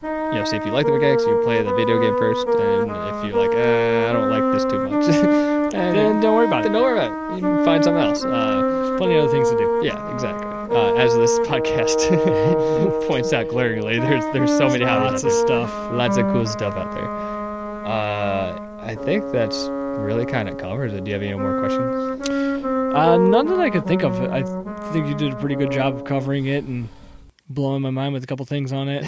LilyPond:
\new Staff \with { instrumentName = "bassoon" } { \time 4/4 \tempo 4 = 73 dis'4 ais4 b4 ais8 gis8 | ais4 c'4 d'4 dis'4~ | dis'4 d'4 c'4 ais4 | gis4 ais4 dis2~ |
dis4 dis'8 d'8 c'8 ais8 gis8 g8 | gis2. cis4~ | cis2 c'4 cis'8 c'8 | ais8 gis8 fis4 gis4 cis4 | }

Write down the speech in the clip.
you know see if you like the mechanics. You play the video game first, and if you're like, eh, I don't like this too much, and Then don't worry about then it. don't worry about it. You can find something else. Uh, There's plenty of other things to do. yeah, exactly. Uh, as this podcast points out glaringly, there's there's so many hobbies Lots out of stuff. Lots of cool stuff out there. Uh, I think that's really kind of covers it. Do you have any more questions? Uh, none that I could think of. I think you did a pretty good job of covering it and blowing my mind with a couple things on it.